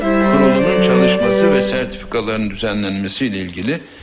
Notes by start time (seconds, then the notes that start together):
0.00 G3 E4 C5 E5
0.29 C4
0.58 F#3 A4 D5
1.19 G3 G4 B4